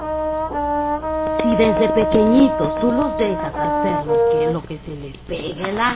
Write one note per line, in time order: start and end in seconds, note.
0.00 0.50 D#4
0.52 1.01 D4
1.01 3.53 D#4
3.54 4.05 D4
4.05 4.55 A#3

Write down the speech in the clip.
Si desde pequeñitos tú los dejas hacer lo que, lo que se les pegue la